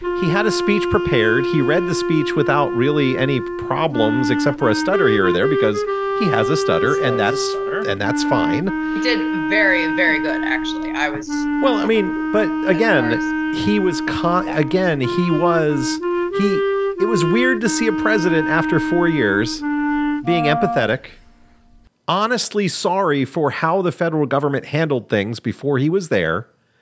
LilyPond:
\new Staff \with { instrumentName = "clarinet" } { \time 4/4 \tempo 4 = 92 f'1~ | f'2 d'4 dis'8 g'8 | f'16 g'8 gis'16 g'2.~ | g'16 d'4 dis'2~ dis'8.~ |
dis'4~ dis'16 d'4 dis'4.~ dis'16~ | dis'2. f'4 | dis'8 f'8 g'4 f'4 dis'4~ | dis'2 d'4 ais4 | }